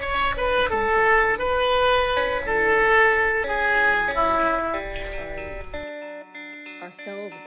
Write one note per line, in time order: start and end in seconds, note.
0.00 0.34 C#5
0.37 0.70 B4
0.70 1.38 A4
1.38 2.41 B4
2.46 3.47 A4
3.47 4.14 G#4
4.14 4.83 E4